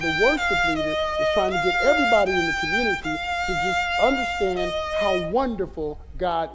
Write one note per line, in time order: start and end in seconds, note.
0.00 0.37 G5
0.37 0.75 F5
0.75 1.51 D#5
1.51 2.25 F5
2.25 3.01 G5
3.03 4.55 F5
4.55 5.31 D#5